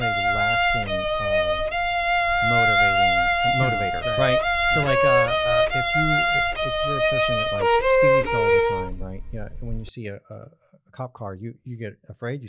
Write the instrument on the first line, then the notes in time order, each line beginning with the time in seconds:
violin
0.00 F5
0.87 D#5
1.70 F5
4.02 D#5
4.42 F5
4.86 C#5
5.27 D#5
5.69 F5
6.55 D#5
7.60 A#4
7.81 C5
8.25 A#4